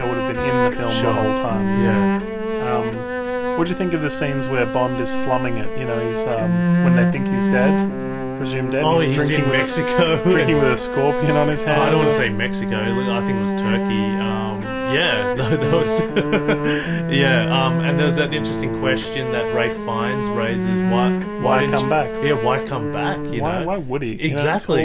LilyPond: \new Staff \with { instrumentName = "cello" } { \time 4/4 \tempo 4 = 82 c'8 b8 c'4 g4 a4 | b4 c'2~ c'8. a16~ | a8. f4 g4 c4~ c16~ | c8. c'8 b8 a4 b4 a16~ |
a8. g2.~ g16 | c'8 b8 a4 d4 e4~ | e4 a,4 a4 gis4 | fis4 gis4 a4 d4 | }